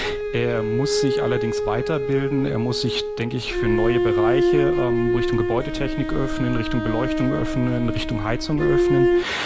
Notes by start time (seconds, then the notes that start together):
0.01 G#4
3.50 F4
5.58 D#4
8.58 F4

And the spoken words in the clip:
Er muss sich allerdings weiterbilden. Er muss sich, denke ich, für neue Bereiche ähm, Richtung Gebäudetechnik öffnen, Richtung Beleuchtung öffnen, Richtung Heizung öffnen.